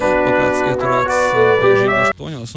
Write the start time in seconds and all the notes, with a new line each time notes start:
0.00 B3 D4 F#4 B4
0.79 E4 C#5
1.04 F#4 B4 D5
1.33 A3
1.61 G3 G4
1.87 C#5 E5